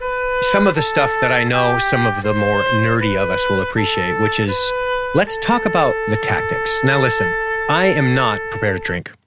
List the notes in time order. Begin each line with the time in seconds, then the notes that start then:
0.00 B4
0.75 A4
1.52 G4
2.23 C5
2.99 B4
3.75 A4
4.47 B4
5.25 A4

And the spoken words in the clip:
some of the stuff that I know some of the more nerdy of us will appreciate, which is let's talk about the tactics. Now listen, I am not prepared to drink.